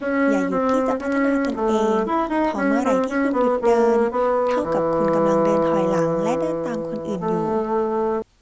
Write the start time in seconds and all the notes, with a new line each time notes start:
0.00 C#4
0.50 C4
0.99 C#4
1.55 A3
2.05 E4
2.29 D#4
2.56 C#4
2.84 C4
3.09 C#4
3.32 B3
3.61 A#3
4.11 B3
4.63 E3
7.20 A3